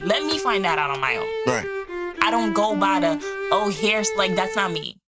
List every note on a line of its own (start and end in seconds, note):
0.00 1.07 G4
1.07 1.60 A4
1.60 1.87 G4
1.87 2.14 F4
2.16 2.68 E4
2.68 3.21 D4
3.21 3.74 G4
3.76 4.83 A4